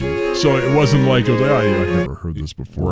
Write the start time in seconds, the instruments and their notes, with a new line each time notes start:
0.00 cello C#4, viola F4, violin G#4 C#5
0.22 cello C4
0.40 cello A#3, violin A#4
0.61 cello G#3
0.80 cello G3, viola D#4
1.23 cello G#3, violin G#4 C5
1.64 cello G3, viola F4
1.84 cello F3, violin C#5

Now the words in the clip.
Um, so it wasn't like it was, I I'd never heard this before.